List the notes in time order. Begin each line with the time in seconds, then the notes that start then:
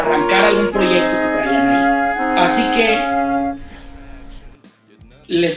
0.00 A#3 F4 A#4 C#5
0.71 C4 D#4 G#4 D#5
1.42 C#4 F5
2.13 C4 D#4 F#5
2.84 C#4 F5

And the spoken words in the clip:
arrancar algún proyecto que traían ahí. Así que les